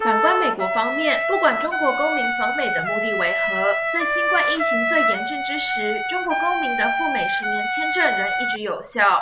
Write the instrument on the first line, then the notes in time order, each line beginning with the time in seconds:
trumpet
0.00 A4
0.59 E5
1.70 F#5
2.85 E5
3.99 D5
4.58 E5
5.14 F#5
6.29 G5
7.42 F#5